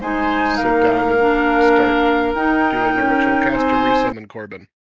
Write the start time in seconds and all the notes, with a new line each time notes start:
0.00 G#3 D#4 C5 G#5
0.56 A#3 A#4 F5
1.19 D4
2.34 D#4 G5
2.95 C#4
3.51 C4 C5 G#5